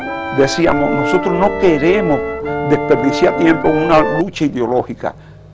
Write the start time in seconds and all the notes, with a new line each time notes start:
0.00 C#4 E4 G5
0.62 D4 A4 F5
1.22 G3 A#4 E5
1.81 A3 C#4 A4
2.40 D3 D4 F5
3.01 D4
3.34 C4
3.64 A#3 A#4 G5
3.92 A3 C5 A5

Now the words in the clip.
decíamos, nosotros no queremos desperdiciar tiempo en una lucha ideológica.